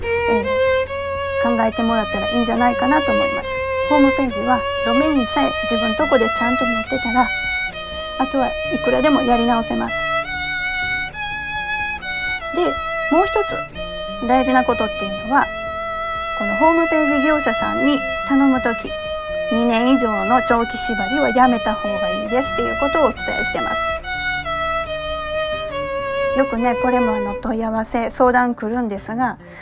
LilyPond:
\new Staff \with { instrumentName = "violin" } { \time 4/4 \tempo 4 = 70 ais'8 c''8 cis''4 dis''4 cis''4 | c''4 cis''4 dis''4 e''4 | fis''4 dis''2~ dis''8 e''8 | fis''4 gis''4 fis''8 e''4. |
dis''2 e''2~ | e''2 dis''4 e''4 | fis''4 dis''4 e''4 fis''8 e''8 | fis''8 e''8 dis''4 cis''4 b'4 | }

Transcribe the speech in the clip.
えー、考えてもらったらいいんじゃないかなと思います。ホームページはドメインさえ自分とこでちゃんと持ってたらあとはいくらでもやり直せます。でもう一つ大事なことっていうのはこのホームページ業者さんに頼む時 2年以上の長期縛りはやめた方がいいですっていうことをお伝えしてます。よくねこれもあの問い合わせ相談来るんですが